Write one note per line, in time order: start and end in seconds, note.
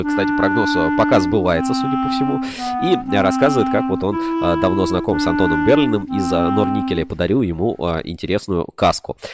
0.00 1.51 D4
1.51 2.52 C4
2.54 3.04 B3
3.04 4.05 C4
4.09 5.07 E4
5.07 6.05 D4
6.05 7.07 C4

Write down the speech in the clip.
И, кстати, прогноз пока сбывается, судя по всему. И рассказывает, как вот он давно знаком с Антоном Берлиным. Из Норникеля подарил ему интересную каску.